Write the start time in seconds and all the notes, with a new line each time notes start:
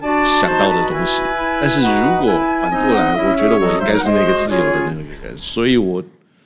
0.00 D4 F#4 D5 A5
0.46 D#4 C5
0.69 B4
0.91 E4 G#5
1.34 E4
1.80 D#4 F#4 F#5
2.23 E4 G#5
2.70 C4 D#4 D#5
2.92 F#5
3.14 C#4 E4 E5
3.37 G#4 C#5
3.59 F#3 A4 D#5
3.79 D#4 C5 E5
3.93 A#4 F#5
4.02 G#3 G#4 C5 D#5
4.24 F#4
4.47 C#3 F4 G#4 C#5